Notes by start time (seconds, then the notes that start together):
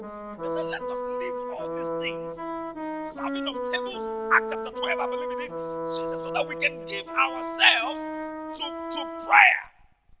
0.00 G#3
0.36 E3
0.78 B3
1.57 E3
2.35 E4
2.74 D#4
3.14 C#4
3.51 B3
3.92 A3
4.72 B3
5.47 E3
7.05 E4
7.81 D#4
8.60 E4